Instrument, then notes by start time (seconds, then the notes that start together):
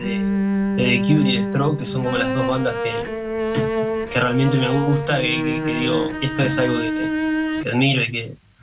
cello
0.02 G3
2.03 C4
2.53 A#3
3.06 A3
4.07 A#3
5.08 D#3
6.11 D#4